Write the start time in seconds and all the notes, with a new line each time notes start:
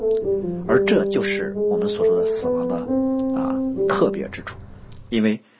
0.00 A3
0.23 G3
0.42 F3
0.67 G3
1.54 G#3
1.97 A3
2.42 B3
2.87 C4
3.76 G3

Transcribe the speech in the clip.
而这就是我们所说的死亡的啊特别之处，因为。